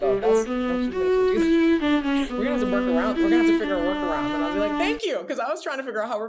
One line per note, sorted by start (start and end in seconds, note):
0.01 0.22 G3
0.22 0.44 A3
0.46 0.91 B3
0.92 1.36 F#4
1.36 1.80 E4
1.80 2.02 D4
2.02 2.24 C#4
2.29 3.15 B3
3.15 3.60 E4
3.62 4.97 D4